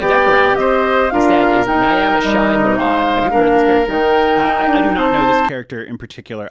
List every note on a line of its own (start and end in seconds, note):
0.00 0.55 B3
0.00 1.10 G4
0.00 0.56 D5
0.00 0.55 G5
0.55 1.11 C4
0.55 1.13 C5
0.55 1.10 D#5
1.10 1.66 D4
1.10 1.65 F4
1.10 2.78 A#4
1.10 1.65 F5
1.66 2.21 D#4
1.66 3.30 D#4
1.66 2.21 G5
2.22 2.78 G3
2.22 2.77 D#5
2.77 3.32 G#3
2.77 3.30 C5
2.77 3.87 F5
3.30 3.87 A#3
3.30 3.85 D4
3.30 4.95 A#4
3.86 4.42 D#3
3.86 5.49 D#4
3.86 4.98 G5
4.42 4.66 D#4
4.66 4.94 D4
4.96 5.49 C4
4.96 5.49 C5
4.96 5.49 A5